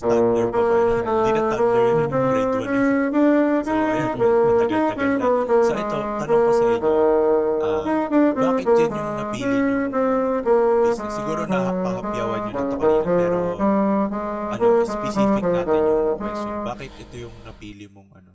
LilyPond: \new Staff \with { instrumentName = "bassoon" } { \time 4/4 \tempo 4 = 115 ais,4 ais4 a4 ais4 | c'4 cis'4 d'4 dis'4 | ais4 dis'8 cis'8 b8 ais8 gis4 | ais4 dis2 dis'8 d'8 |
c'8 ais8 gis4 cis'4 c'4 | ais4 gis4 fis4 gis4 | cis8 dis8 f4 g4 gis4 | ais8 gis8 g8 f8 dis4 gis4 | }